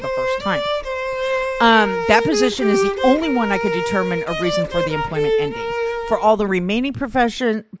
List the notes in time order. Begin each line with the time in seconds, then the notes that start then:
0.00 C5
0.40 D5
0.83 C5
1.71 A#4
2.31 G#4
2.59 G4
2.97 C5
3.20 A#4
4.27 D#5
4.44 D5
4.70 C5
4.89 A#4
5.14 A4
5.50 A#4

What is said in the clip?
the first time. Um, that position is the only one I could determine a reason for the employment ending. For all the remaining profession